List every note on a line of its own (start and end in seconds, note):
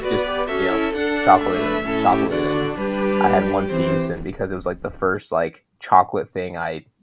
0.00 0.48 B3
0.00 0.23 F#4
0.00 0.46 B4
0.00 0.47 D5
0.25 0.47 G4
0.46 0.93 C#4
0.46 0.70 F#4
0.46 1.59 A4
0.46 0.92 E5
0.70 0.93 E4
0.93 1.39 D4
0.93 1.83 D4
0.93 1.38 F#5
1.38 1.84 A3
1.38 2.30 E5
1.59 1.82 B4
1.83 2.29 A2
1.83 2.29 C#4
1.83 2.09 A4
2.10 2.31 G4
2.29 2.75 D3
2.29 3.67 D4
2.29 2.76 F#4
2.29 2.76 D5
2.76 3.68 G3
2.76 4.17 G4
2.76 3.67 B4
3.67 4.16 E3
3.67 4.14 C4
3.67 4.13 C5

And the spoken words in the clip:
Just you know, chocolate and chocolate, and I had one piece, and because it was like the first like chocolate thing I